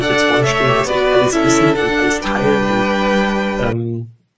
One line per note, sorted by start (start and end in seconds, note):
0.00 0.44 D4
0.00 0.66 A4
0.00 0.44 D5
0.00 0.42 F#5
0.42 0.84 A3
0.42 0.88 C#5
0.42 0.86 E5
0.67 0.87 G4
0.84 1.28 B3
0.84 1.32 F#4
0.84 1.32 B4
0.84 1.30 D5
1.31 1.76 C#4
1.31 1.75 E4
1.31 2.21 A4
1.31 1.75 E5
1.75 3.73 D4
1.75 2.20 D4
1.75 2.19 F#5
2.21 3.73 G3
2.21 3.73 B4
2.21 3.73 G5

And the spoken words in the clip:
ich jetzt vorne stehe, muss ich alles wissen und alles teilen und ähm,